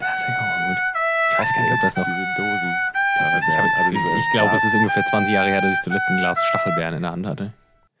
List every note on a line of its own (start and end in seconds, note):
0.00 0.94 F#5
0.94 1.42 E5
1.42 1.91 A5
1.94 2.93 F#5
2.94 3.41 G5
3.41 3.90 A5
3.94 4.37 A#5
4.37 4.86 A5
4.87 5.85 G5
5.89 6.35 F#5
6.35 6.84 E5